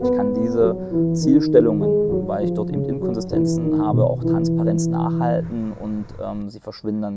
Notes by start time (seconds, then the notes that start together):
0.00 B3
0.61 F#3
0.91 E3
1.20 D#3
1.79 G#3
2.10 F#3
2.41 F3
2.70 C#3
3.00 F#3
3.32 E3
3.62 D#3
3.92 B2
4.21 E3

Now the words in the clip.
Ich kann diese Zielstellungen, weil ich dort eben Inkonsistenzen habe, auch Transparenz nachhalten und ähm, sie verschwinden dann